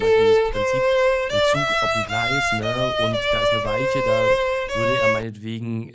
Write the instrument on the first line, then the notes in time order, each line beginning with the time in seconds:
violin
0.00 A4
0.53 C5
1.29 D5
1.54 E5
2.09 F5
2.62 D#5
3.13 D5
3.65 C5
4.68 C#5